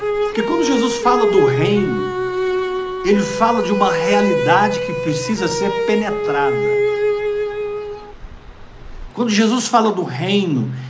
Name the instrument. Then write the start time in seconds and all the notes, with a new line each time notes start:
violin
0.00 G#4
0.35 A#4
1.02 G#4
1.74 F#4
3.11 B4
5.35 A#4
6.04 G#4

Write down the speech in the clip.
Porque quando Jesus fala do reino, ele fala de uma realidade que precisa ser penetrada. Quando Jesus fala do reino,